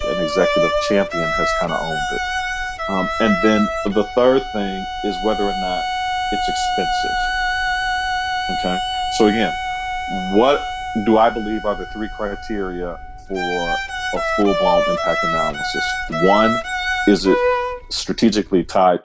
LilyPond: \new Staff \with { instrumentName = "violin" } { \time 4/4 \tempo 4 = 108 d''2 e''4 fis''4~ | fis''4 e''2 fis''4~ | fis''1~ | fis''1~ |
fis''1~ | fis''1 | g''4 fis''8 e''8 d''4 e''4 | fis''4 e''4 fis''4 b'4 | }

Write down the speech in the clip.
an executive champion has kind of owned it. Um, and then the third thing is whether or not it's expensive. Okay. So again, what do I believe are the three criteria for a full blown impact analysis? One, is it strategically tied